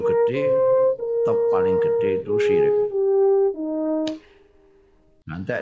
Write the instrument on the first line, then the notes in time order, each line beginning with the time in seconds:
horn
0.00 A#4
0.33 C5
0.98 A#4
2.26 G#4
2.89 G4
3.54 D#4